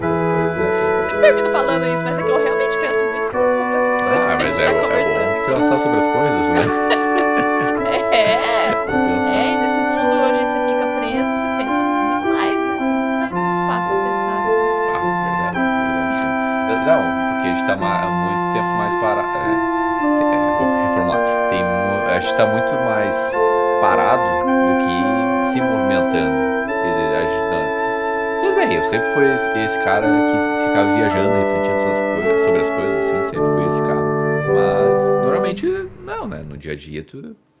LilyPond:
<<
  \new Staff \with { instrumentName = "trumpet" } { \time 4/4 \tempo 4 = 54 b'2 cis''4 d''4 | e''4 fis''4 d''4 e''4 | fis''4 g''2. | a''2 g''2 |
a''2. g''4~ | g''4 a''4 g''2 | a''2 g''4 fis''4 | e''2 d''2 | }
  \new Staff \with { instrumentName = "horn" } { \time 4/4 gis'8 a'8 b'4. a'8 b'4 | a'1~ | a'4 b'4 c''2~ | c''1~ |
c''2 d''2 | c''2~ c''8 cis''8 c''8 ais'8 | a'1 | b'4 a'8 g'8 fis'4 g'4 | }
  \new Staff \with { instrumentName = "trombone" } { \time 4/4 e'2. fis'4 | e'4 d'4 fis'4 e'4 | d'2 e'8 f'8 g'8 e'8 | f'2 e'2 |
f'1 | e'4 f'2 e'4~ | e'2. d'4~ | d'4 cis'4 a4 b4 | }
  \new Staff \with { instrumentName = "tuba" } { \time 4/4 e8 fis8 gis8 e8 a4 b4 | cis'4 d'2 cis'4 | c'4 b4 c'8 d'8 e'8 c'8 | f8 g8 a8 f8 c'2 |
f4 f'8 e'8 d'8 c'8 ais4~ | ais4 a8 ais8 c'2 | cis'2. d'4 | g4 a4 d4 g4 | }
>>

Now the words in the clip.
Pois é, pois é. Eu sempre termino falando isso, mas é que eu realmente penso muito sobre essas coisas ah, mas é, tá é bom aqui. pensar sobre as coisas, né? é. Bom pensar. É, e nesse mundo onde você fica preso, você pensa muito mais, né? Tem muito mais espaço para pensar, assim. Ah, verdade, verdade. Tem. Não, porque a gente tá muito tempo mais para... É, é, vou reformular. Tem, a gente tá muito mais parado do que se movimentando. E a gente não... Tudo bem, eu sempre fui esse, cara que ficava viajando, refletindo sobre as coisas, assim, sempre fui esse cara. Mas normalmente não, né? No dia a dia tu